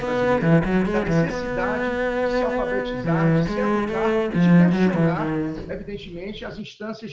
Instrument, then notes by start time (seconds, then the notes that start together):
cello
0.00 B3
0.41 E3
0.64 F#3
0.85 G#3
1.07 E3
1.29 B3
3.04 E3
3.47 G#3
3.88 A3
4.34 F3
4.72 F#3
4.94 E3
5.15 D#3